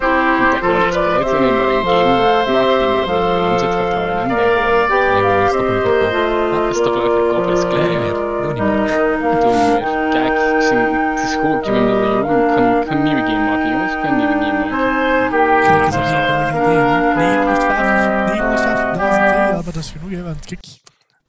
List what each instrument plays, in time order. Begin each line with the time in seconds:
0.00 bassoon C4, clarinet E4, oboe G4, flute C5
0.59 bassoon F3, clarinet F4, oboe A4
0.91 oboe B4, flute D5
1.19 bassoon C4, clarinet G4, oboe C5, flute E5
1.82 bassoon F3, clarinet A4, flute F5
2.17 bassoon A3
2.45 bassoon C4, clarinet G4, flute E5
3.04 bassoon F3, clarinet A4, flute F5
4.29 bassoon A#3, clarinet A#4, oboe D5
4.88 bassoon B3, clarinet G4, flute G5
5.22 flute F5
5.51 bassoon C4, oboe C5, flute D#5
5.83 bassoon A#3
6.10 bassoon A3, clarinet F4
6.72 bassoon A#3, oboe A#4, flute D5
7.35 bassoon F3
7.93 bassoon G#3
8.55 bassoon G3, clarinet D#4, flute D#5
8.88 bassoon D#3
9.19 bassoon A#3, flute F5
9.48 clarinet D4
9.79 bassoon D#3, clarinet D#4, flute G5
11.62 bassoon G3, clarinet G4, flute D#5
12.22 bassoon A#3, clarinet D4, flute F5
12.85 bassoon D#4, clarinet D#4, flute G5
14.07 bassoon D4
14.69 bassoon C4, oboe C5, flute G#5
15.30 bassoon A#3, oboe G4, flute G5
15.90 bassoon G#3, oboe C5, flute F5
16.51 bassoon A#3, clarinet D4, oboe A#4
17.13 bassoon B3, oboe G#4
17.45 oboe G4
17.75 clarinet G3, bassoon C4, flute D#5
18.36 bassoon C3, clarinet A3, oboe F#4
18.97 bassoon G3, clarinet B3, oboe G4, flute D5